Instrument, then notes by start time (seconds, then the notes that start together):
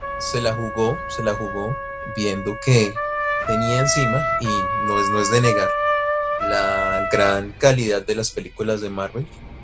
trumpet
0.00 C#5
2.95 D5
3.45 E5
4.44 C#5
5.42 D5
6.39 E5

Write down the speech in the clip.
se la jugó, se la jugó viendo que tenía encima, y no es, no es de negar, la gran calidad de las películas de Marvel.